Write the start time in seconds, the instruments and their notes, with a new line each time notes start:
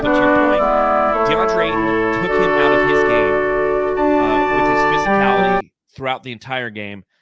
0.00 bassoon B3, clarinet D4, oboe F#4, flute D5
0.57 bassoon G#3, clarinet B3, oboe E4
1.12 bassoon A3, clarinet A3, flute C#5
1.66 bassoon A2, clarinet E4, oboe A4
2.26 bassoon D3, clarinet F#4, flute D5
3.95 bassoon D4, oboe D5, flute A5
4.48 bassoon D3
5.04 bassoon G3, clarinet G4, flute G5
5.36 bassoon F#3